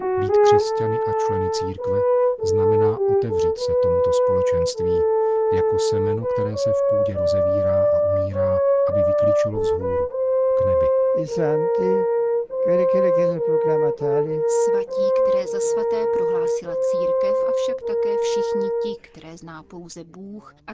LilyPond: \new Staff \with { instrumentName = "horn" } { \time 4/4 \tempo 4 = 101 fis'8 gis'8 a'2 b'4 | a'4 g'8 a'8 b'2 | a'2~ a'8 b'8 cis''4 | d''2 cis''4 d''4 |
a'8 b'8 c''2 ais'4~ | ais'4 c''4. ais'4 a'8 | ais'4 c''4 ais'2 | c''2 ais'2 | }